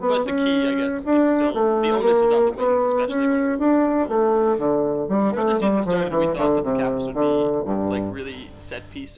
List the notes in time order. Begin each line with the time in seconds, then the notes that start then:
0.00 B3
0.24 C#4
1.05 D4
1.54 A3
2.01 A#3
2.57 B3
3.07 C#4
3.58 D4
4.08 A3
4.57 D3
5.08 G3
5.36 A3
5.60 G3
5.85 F3
6.09 E3
6.37 D3
6.63 C3
7.13 D3
7.65 G2